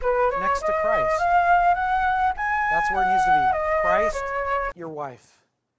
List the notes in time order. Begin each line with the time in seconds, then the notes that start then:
0.02 B4
0.30 C#5
0.60 D#5
1.18 F5
1.74 F#5
2.36 G#5
2.94 F#5
3.52 D#5
4.12 C#5